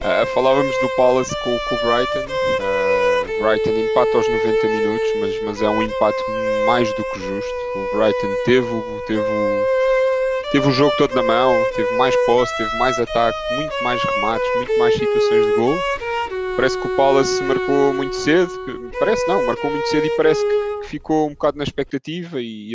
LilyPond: \new Staff \with { instrumentName = "violin" } { \time 4/4 \tempo 4 = 92 c''2 d''4. c''8 | b'4 a'2.~ | a'8 b'8 c''2 b'4~ | b'2 c''2 |
d''4 c''4 b'4 e''4 | dis''4 cis''4 b'8 a'8 gis'4 | cis''8 ais'8 fis'2.~ | fis'4 b'4 ais'4 gis'4 | }